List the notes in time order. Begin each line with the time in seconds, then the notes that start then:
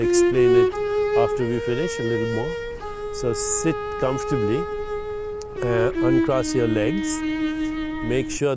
0.01 F4
0.34 F#4
0.72 G#4
1.39 A#4
2.79 G#4
5.57 F#4
5.94 E4
6.29 D#4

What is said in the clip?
explain it after we finish a little more. So sit comfortably, uh, uncross your legs, make sure